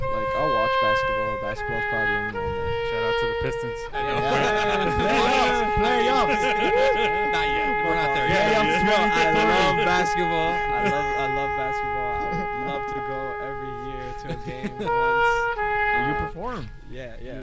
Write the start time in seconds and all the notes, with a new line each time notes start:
0.00 C5
1.55 G#4
2.33 A#4
3.92 G#4
14.84 A#4
15.56 G#4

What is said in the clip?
Like I'll watch basketball. Basketball's probably the only one that. Shout out to the Pistons. I know. Yeah. Playoffs. Not yet. We're not there Yeah, yet. yeah. Yo, I love basketball. I love I love basketball. I would love to go every year to a game once. Well, you Um, perform. Yeah, yeah.